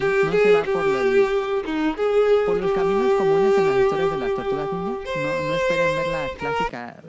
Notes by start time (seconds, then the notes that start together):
0.00 G4
0.31 G#4
0.65 G4
1.65 D#4
1.96 G#4
2.61 G4
5.05 C5
6.39 A#4